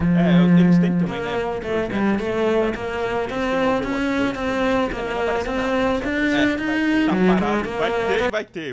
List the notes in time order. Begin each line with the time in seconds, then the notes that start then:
0.00 F3
1.07 A#3
1.62 A3
1.92 G3
2.19 A3
2.74 A#3
3.29 C4
3.83 C#4
4.35 C4
4.92 A#3
5.45 C4
6.03 D4
6.58 D#4
7.10 F#3
7.39 G#3
7.64 A#3
8.19 B3